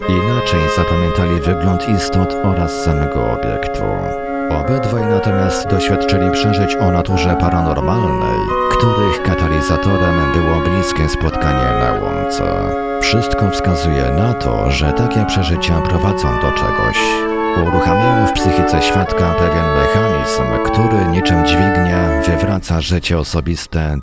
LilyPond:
<<
  \new Staff \with { instrumentName = "flute" } { \time 4/4 \tempo 4 = 85 dis''2 f''2~ | f''2. fis''4 | f''2 fis''4 ais''4 | c'''8 ais''8 gis''2. |
fis''4 f''2.~ | f''4 fis''4 a''2~ | a''4 g''4 fis''4 e''4~ | e''4~ e''16 g''8. fis''4 e''4 | }
  \new Staff \with { instrumentName = "oboe" } { \time 4/4 c''2 cis''2~ | cis''1~ | cis''1 | dis''4 cis''2. |
dis''4 cis''2.~ | cis''2. d''4~ | d''8 cis''8 b'4 a'8 b'8 cis''4~ | cis''2 a'2 | }
  \new Staff \with { instrumentName = "clarinet" } { \time 4/4 gis'1~ | gis'2. ais'4 | gis'2 cis'4 fis'4~ | fis'2 f'2 |
dis'8 gis'2.~ gis'8~ | gis'4 cis'4 fis'2 | e'4 d'8 e'8 fis'8 gis'8 a'4~ | a'4 e'4 d'4 e'4 | }
  \new Staff \with { instrumentName = "bassoon" } { \time 4/4 gis2 cis2~ | cis2 cis'8 c'8 ais8 c'8 | cis'2 a8 gis8 fis4 | b4 cis'2. |
c'4 cis'2.~ | cis'4 a8 gis8 fis4 gis4 | a4 b8 cis'8 d'4 a4~ | a2 d'4 cis'4 | }
>>